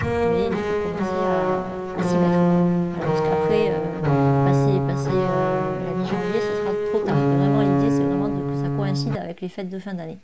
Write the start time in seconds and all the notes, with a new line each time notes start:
0.01 A#3
0.53 G#3
0.98 F#3
2.01 F3
3.04 D#3
4.06 C#3
5.08 F#3
6.11 G#3
7.10 C#3